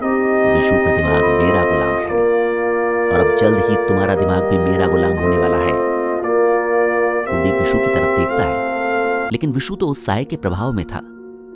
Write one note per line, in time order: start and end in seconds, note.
0.00 1.04 C4
0.00 1.00 D#4
0.00 1.03 G4
0.00 2.07 D#5
1.00 2.08 A3
1.00 2.04 C4
1.07 4.17 F4
2.06 5.17 A#3
2.06 3.12 A#3
2.06 4.14 D5
3.12 4.12 A3
4.12 5.16 G3
4.12 5.19 G4
4.12 6.23 D#5
5.19 6.21 A3
5.19 6.22 C4
5.19 7.26 F4
6.21 8.28 A#3
6.21 7.23 A#3
6.21 7.26 D5
7.23 9.30 C4
7.23 8.29 G4
7.23 8.29 E5
8.28 9.30 A3
8.28 9.30 A4
8.28 9.30 F5